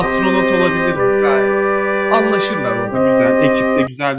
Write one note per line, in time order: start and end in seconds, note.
0.00 0.95 C4
0.00 3.87 G4
0.00 0.95 C5
0.00 0.95 D#5
0.95 2.88 G3
0.95 2.89 B4
0.95 2.92 D5
2.90 3.87 C4
2.90 3.86 C5
2.90 3.87 D#5